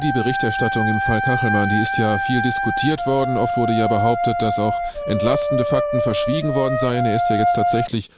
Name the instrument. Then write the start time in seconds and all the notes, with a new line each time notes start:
flute
0.00 G5
2.96 F5
4.94 D5
6.40 D#5
6.90 F5